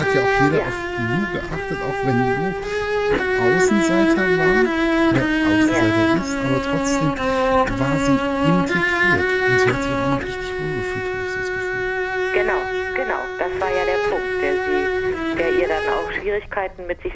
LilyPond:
\new Staff \with { instrumentName = "cello" } { \time 4/4 \tempo 4 = 119 g'4 f'2 g'4~ | g'4~ g'16 gis'4 fis'4 e'8.~ | e'16 fis'4 e'4 dis'4 e'8.~ | e'16 cis'2 c'4 cis'8.~ |
cis'4~ cis'16 f'4 fis'4 cis'8.~ | cis'16 fis'2.~ fis'8.~ | fis'2. gis'4 | fis'2 e'8 fis'8 gis'4 | }